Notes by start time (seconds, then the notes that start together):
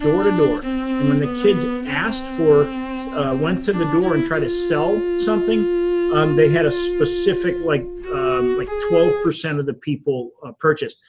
0.00 D4
0.62 C4
1.22 B3
1.84 C4
3.73 D4
4.02 E4
4.31 F4
8.04 F#4
8.67 G#4